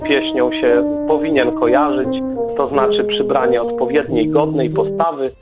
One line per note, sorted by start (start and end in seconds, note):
0.00 0.66 D#4
0.66 1.34 D4
1.35 1.68 D#4
1.68 2.01 D4
2.03 2.36 C4
2.36 2.69 A#3
2.73 3.38 G#3
3.38 4.06 A#3
4.08 4.72 D#3
4.72 5.04 G3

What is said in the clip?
pieśnią się powinien kojarzyć, to znaczy przybranie odpowiedniej, godnej postawy.